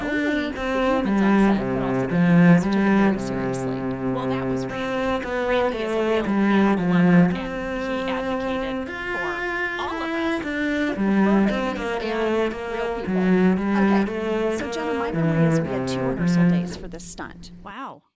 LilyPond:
\new Staff \with { instrumentName = "cello" } { \time 4/4 \tempo 4 = 115 d'4 c'4 g4 c4 | f4 g4 c2~ | c4 c'4 b4 a4 | g4 f4 c'2~ |
c'4 f'2 e'4 | d'4 g4 c'8 ais8 a4 | ais4 fis4 g4 a4 | ais4 e4 c4 f4 | }